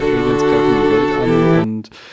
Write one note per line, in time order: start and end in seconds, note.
0.00 1.24 D3
0.00 1.23 D4
0.00 1.24 F#4
0.00 1.64 A4
1.23 1.64 E3
1.23 1.64 E4
1.23 1.64 G4